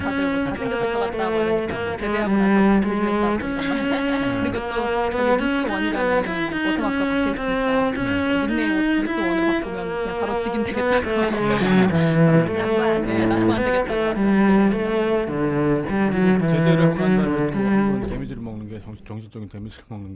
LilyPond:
\new Staff \with { instrumentName = "cello" } { \time 4/4 \tempo 4 = 106 cis'4 ais4 a4 ais8 gis8 | g4 gis4 cis'2 | ais4 b8 cis'8 dis'8 b8 e'8 dis'8 | cis'4 c'4 cis'4 dis'4 |
e'4 ais2 b8 a8 | gis8 fis8 e4 a4 a,4 | b8 a8 g4 a4 d4 | g8 fis8 e4 fis8 d8 g4 | }